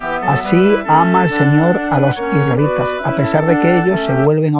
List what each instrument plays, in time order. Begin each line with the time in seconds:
0.00 bassoon E3, clarinet B3, oboe G4, flute E5
0.21 bassoon F#3, oboe A4
0.42 bassoon G3, oboe B4
0.66 clarinet E4
0.83 bassoon A3, clarinet C#4, oboe A4
1.28 bassoon D3, clarinet D4, flute F#5
1.72 bassoon D4
1.93 oboe B4
2.14 bassoon A#3, clarinet C#4, oboe C#5
2.55 bassoon B3, clarinet F#4, oboe B4, flute D5
2.98 bassoon C#4, clarinet E4, flute E5
3.22 oboe A4
3.44 clarinet D4, bassoon D4, flute F#5
3.85 bassoon A3, clarinet C#4, flute E5
4.06 oboe G4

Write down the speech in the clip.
Así ama el Señor a los israelitas, a pesar de que ellos se vuelven a